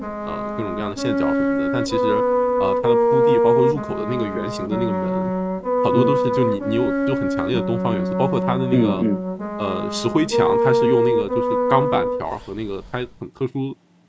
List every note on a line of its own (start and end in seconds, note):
0.00 0.94 G#3
0.94 1.88 C#4
1.89 2.81 B3
2.81 3.74 A#3
3.74 4.68 G#3
4.69 5.62 F#3
5.62 6.56 B3
6.59 7.52 C#4
7.52 9.37 F#3
9.37 10.30 G#3
10.30 11.23 A#3
11.27 12.20 B3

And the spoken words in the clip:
呃各种各样的线角什么的，但其实呃它的铺地，包括入口的那个圆形的那个门，好多都是就你你有就很强烈的东方元素，包括它的那个、嗯嗯。呃石灰墙，它是用那个就是钢板条和那个它很特殊